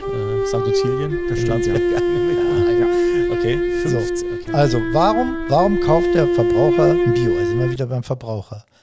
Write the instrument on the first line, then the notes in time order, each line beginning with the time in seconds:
viola
0.00 G4
1.10 F4
4.46 E4
5.57 F4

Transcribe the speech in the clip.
Äh, St. Ottilien Das stimmt, Landsberg. Eine Million Eier. ja. Okay, So. 15. Okay. Also warum, warum kauft der Verbraucher ein Bio? Also immer wieder beim Verbraucher.